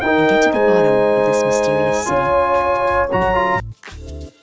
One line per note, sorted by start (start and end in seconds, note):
0.00 0.52 D#4
0.00 2.05 D#4
0.00 0.51 A#4
0.00 0.51 G5
0.51 2.06 G#3
0.51 2.05 C5
0.51 3.08 G#5
2.05 3.10 C#4
2.05 3.07 F4
2.05 3.60 C#5
3.11 3.60 F#3
3.11 3.34 F#4
3.11 3.60 A#5
3.34 3.60 F4